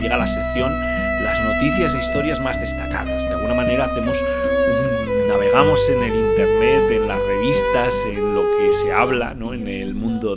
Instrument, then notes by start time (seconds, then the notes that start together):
violin
0.00 E5
3.05 D#5
4.05 C#5
5.07 B4
6.08 A4
7.09 B4
8.14 G#4